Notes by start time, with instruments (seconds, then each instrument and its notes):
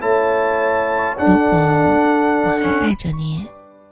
0.00 tuba A3, trombone E4, horn C#5, trumpet A5
1.18 trombone D4, tuba D4, horn A4, trumpet F#5
2.61 trombone C#4